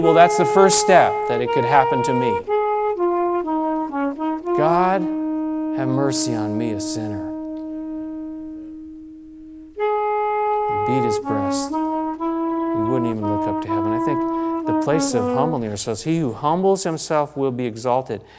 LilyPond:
\new Staff \with { instrumentName = "saxophone" } { \time 4/4 \tempo 4 = 123 gis'2. ais'4~ | ais'4 gis'4 f'4 dis'4 | cis'8 dis'8 f'4 dis'2~ | dis'1~ |
dis'1 | gis'2. cis'4 | dis'4 e'2 dis'4 | e'2 dis'8 cis'8 b4 | }